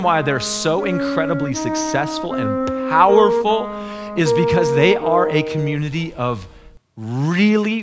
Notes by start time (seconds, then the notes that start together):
0.00 G#3
0.76 C#4
1.52 D#4
2.28 C4
3.06 A#3
3.44 G#3
4.23 A#3
4.99 D#3